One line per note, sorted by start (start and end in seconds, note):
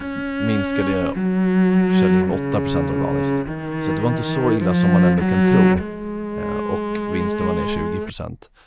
0.00 1.14 C#4
1.15 2.30 F#3
2.30 3.46 C#3
3.47 4.60 D#3
4.60 5.18 F3
5.19 5.77 F#3
5.78 8.09 G#3